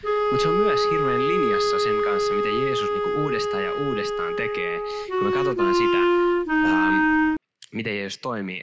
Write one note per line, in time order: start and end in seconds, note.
0.03 5.08 G#4
5.08 5.54 F#4
5.56 6.46 F4
6.46 7.37 D#4